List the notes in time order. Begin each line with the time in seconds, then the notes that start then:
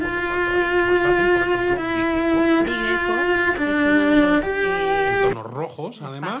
0.00 F4
1.76 E4
2.67 F4
3.57 D4
4.42 G4